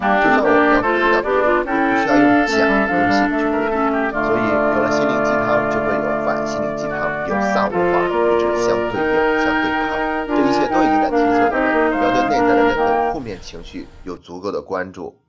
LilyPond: <<
  \new Staff \with { instrumentName = "flute" } { \time 4/4 \tempo 4 = 146 g'4 d''4 c''4 d''4 | g''4 f''4 e''4 f''4 | e''2 d''2~ | d''1~ |
d''2~ d''8. f''8. dis''16 d''16~ | d''4.~ d''16 g''2~ g''16~ | g''4 gis''4 g''4 f''4 | dis''4 f''2 g''4 | }
  \new Staff \with { instrumentName = "oboe" } { \time 4/4 d'4 g'4 a'4 d'4 | a'1~ | a'8 ais'8 a'8 g'8 f'2~ | f'1~ |
f'8. fis'4 g'4 a'4 ais'16~ | ais'1~ | ais'2.~ ais'8 gis'8 | g'4 c''4 ais'2 | }
  \new Staff \with { instrumentName = "clarinet" } { \time 4/4 ais8 c'8 d'4 f'4 g'8 f'8 | e'4 d'4 cis'4 d'4~ | d'4 cis'4 a2~ | a1~ |
a4.~ a16 ais4 f'4~ f'16~ | f'4.~ f'16 dis'2~ dis'16~ | dis'4 f'4 dis'4 d'4 | dis'2 d'4 ais4 | }
  \new Staff \with { instrumentName = "bassoon" } { \time 4/4 g8 a8 ais4 a4 b4 | cis'4 d'4 a8 g8 f8 g8 | a2 d2~ | d1~ |
d4.~ d16 g4 f4 ais16~ | ais8. ais,4 dis2~ dis16 | dis'4 d'4 dis'4 ais4 | c'8 ais8 gis4 ais4 dis4 | }
>>